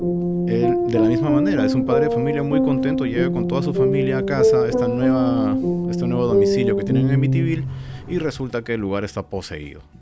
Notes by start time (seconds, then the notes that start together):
0.00 F3
0.62 F4
0.94 E4
1.25 D4
1.56 C4
1.88 A#3
2.50 C4
3.14 F3
3.74 G3
4.37 A3
4.71 B3
5.00 C4
5.61 F3
6.29 G3
6.87 C3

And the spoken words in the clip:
Él, de la misma manera, es un padre de familia muy contento, llega con toda su familia a casa, esta nueva, este nuevo domicilio que tienen en Amityville, y resulta que el lugar está poseído.